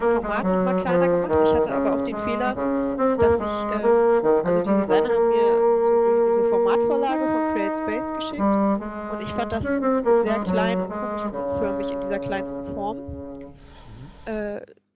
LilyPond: \new Staff \with { instrumentName = "bassoon" } { \time 4/4 \tempo 4 = 142 ais8 gis8 fis4 f4 dis4 | cis4 gis4 cis4 c'8 ais8 | gis4 ais4 dis8 f8 g8 dis8 | ais1~ |
ais8. dis'2. g16~ | g8. gis2 cis'8 c'8 ais16~ | ais16 gis8 fis4 gis4 cis4~ cis16~ | cis1 | }